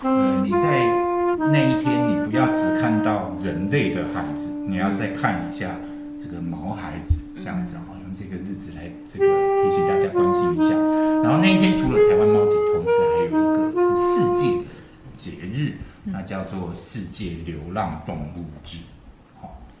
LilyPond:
\new Staff \with { instrumentName = "saxophone" } { \time 4/4 \tempo 4 = 131 c'4 f'2 dis'4 | d'4 dis'2 d'4~ | d'1~ | d'1~ |
d'1 | g'2 f'4 dis'4~ | dis'2 gis'2 | ais'4 dis'4 f'2 | }